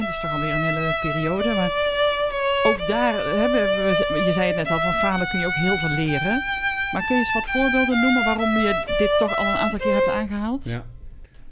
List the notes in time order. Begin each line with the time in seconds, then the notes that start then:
0.00 E5
1.38 D5
2.30 C#5
2.78 D5
4.65 E5
5.11 F#5
6.07 G5
6.98 A5
7.46 G5
7.91 F5
8.39 E5
8.87 D5
9.28 E5
9.79 C5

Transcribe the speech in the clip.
Dat is toch alweer een hele periode. Maar ook daar, hebben we, je zei het net al, van falen kun je ook heel veel leren. Maar kun je eens wat voorbeelden noemen waarom je dit toch al een aantal keer hebt aangehaald? Ja.